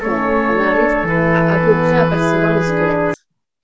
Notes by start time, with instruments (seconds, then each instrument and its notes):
0.00 double bass A3, horn C#4, trumpet A4, oboe C#5
0.54 horn D4
1.02 double bass E3, horn E4, oboe B4
1.61 horn B3
2.11 horn E4, trumpet G#4
2.66 horn D4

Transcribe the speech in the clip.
qu'on arrive à, à, peu près à percevoir le squelette.